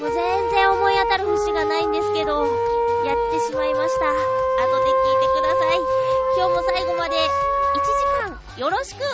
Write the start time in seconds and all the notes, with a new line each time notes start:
0.00 A#4
1.19 G#4
2.34 A#4
3.51 C5
7.04 C#5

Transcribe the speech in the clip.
もう全然思い当たる節がないんですけど、やってしまいました。後で聞いてください。今日も最後まで 1時間よろしく